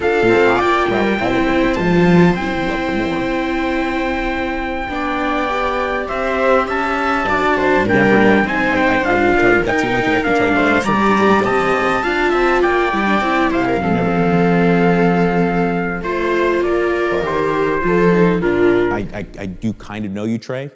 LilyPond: <<
  \new Staff \with { instrumentName = "trumpet" } { \time 4/4 \tempo 4 = 101 f''4 g''2 a''4 | g''1~ | g''2~ g''16 e''4 a''8.~ | a''4~ a''16 g''4 gis''8 g''8 f''8.~ |
f''16 g''4 f''4 ais''4 a''8.~ | a''4~ a''16 g''4. f''4~ f''16~ | f''2. c''4 | d''4 c''2 ais'4 | }
  \new Staff \with { instrumentName = "viola" } { \time 4/4 a'4 d''8 ais'8 c''2~ | c''1~ | c''16 d''2 c''4 e''8.~ | e''16 d''8 c''8 ais'4 c''4. ais'16~ |
ais'4.~ ais'16 c''8 d''4 dis''8.~ | dis''16 f''8 e''8 d''4. c''16 ais'16 a'8.~ | a'2. c''4 | ais'2 a'4 f'4 | }
  \new Staff \with { instrumentName = "viola" } { \time 4/4 f'2 e'4 f'4 | e'1~ | e'16 d'4 g'2~ g'8.~ | g'16 fis'4 d'4 dis'4 f'8.~ |
f'16 dis'4 d'4 g'4.~ g'16~ | g'16 f'4. e'16 d'16 e'4 c'8.~ | c'2. f'4~ | f'4 g'4 f'8 dis'8 d'4 | }
  \new Staff \with { instrumentName = "cello" } { \time 4/4 d'8 c'8 ais8 g8 c'4 f4 | c'1~ | c'16 b2 c'4 cis'8.~ | cis'16 d'4 g4 c'4 d'8.~ |
d'16 dis'4 ais8 a8 g4 c'8.~ | c'16 d'8 c'8 ais8 g8 c'8 c8 f8.~ | f2. a4 | ais4 dis4 f4 ais,4 | }
>>